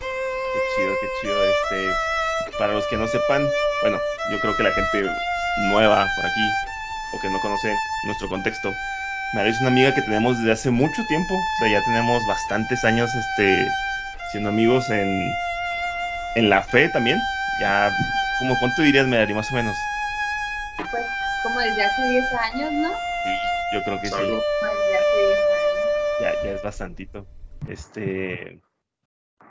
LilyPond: \new Staff \with { instrumentName = "violin" } { \time 4/4 \tempo 4 = 72 c''4. d''8 e''4 d''4~ | d''4 e''4 f''4 g''4 | a''2 g''2~ | g''4 a''2 g''4~ |
g''4 f''2. | g''2. gis''4~ | gis''4 g''2 f''4~ | f''4 d''2. | }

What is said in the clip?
Qué chido, qué chido. Este, para los que no sepan, bueno, yo creo que la gente nueva por aquí o que no conoce nuestro contexto, María es una amiga que tenemos desde hace mucho tiempo, o sea, ya tenemos bastantes años este, siendo amigos en, en la fe también. Ya, como ¿cuánto dirías, María, más o menos? Pues como desde hace 10 años, ¿no? Sí, yo creo que sí. Como desde hace 10 años. Ya, ya es bastantito. Este...